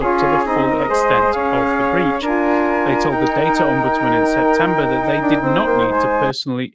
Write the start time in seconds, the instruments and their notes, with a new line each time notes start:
0.00 bassoon C#4, saxophone F4, flute G#4 C#5
0.44 bassoon C4, saxophone D#4, flute D#5
0.70 flute A#4
0.86 bassoon G#3, saxophone G#4, flute C5
1.32 bassoon C#4, flute C#5 F5
2.21 bassoon D4, saxophone F4, flute A#4 G#5
3.08 bassoon D#4, saxophone D#4, flute G5
4.10 bassoon D#3
4.99 bassoon D#4
5.21 bassoon D4
5.41 bassoon C4, flute C5
5.64 bassoon A#3
5.89 bassoon G#3, flute G#5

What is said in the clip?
up to the full extent of the breach. They told the data ombudsman in September that they did not need to personally